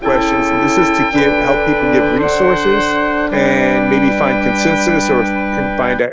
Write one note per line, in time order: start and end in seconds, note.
0.00 1.09 C#3
0.00 1.11 E4
0.00 1.13 A4
0.00 2.19 G5
1.10 3.28 D3
1.10 5.99 D4
1.10 2.19 B4
2.19 3.28 C5
2.19 3.30 F#5
3.30 5.99 G3
3.30 5.99 B4
3.30 5.99 G5